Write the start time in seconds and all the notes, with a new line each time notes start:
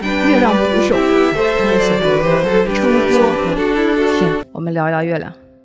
0.00 G3 D4 B4 G5
0.46 G4 D5
0.71 F4
0.91 C4 E4 G4 E5
1.12 B3
1.33 A3 A4 C5
1.59 G3
1.78 F#3 D5
1.99 D3 F#4 B4
2.20 E3 G4 C5
2.43 F#3 A4
2.65 G3 D4 G4 B4
2.88 A3
3.11 B3
3.35 C4
3.55 D4 F#4 A4
3.75 E4
3.97 F#4